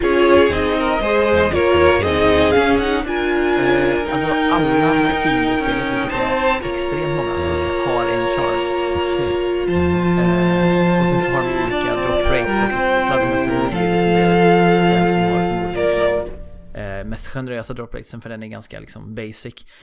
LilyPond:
<<
  \new Staff \with { instrumentName = "violin" } { \time 4/4 \tempo 4 = 118 cis''4 dis''2 cis''4 | dis''4 f''8 fis''8 gis''2 | g''1 | a''4 ais''2.~ |
ais''2. a''4~ | a''1 | g''2. f''4~ | f''2. d''4 | }
  \new Staff \with { instrumentName = "violin" } { \time 4/4 gis'4. ais'8 c''4 ais'4 | gis'2 ais'2~ | ais'1 | c''4 cis''2.~ |
cis''2. c''4~ | c''2. d''4~ | d''8 ais'8 c''4. ais'8 a'4~ | a'2. ais'4 | }
  \new Staff \with { instrumentName = "viola" } { \time 4/4 f'4 dis'4 gis'4 f'4 | dis'4 cis'8 dis'8 f'2 | dis'1~ | dis'4 f'2.~ |
f'1~ | f'1~ | f'2 e'4 f'4~ | f'1 | }
  \new Staff \with { instrumentName = "cello" } { \time 4/4 cis'4 c'4 gis4 ais4 | c'4 cis'4 d'2 | dis'4 dis4 dis'4 cis'4 | c'4 ais2.~ |
ais2. f4~ | f2 f'8 e'8 d'8 c'8 | ais8 g8 c'4 c4 f4~ | f2. ais4 | }
>>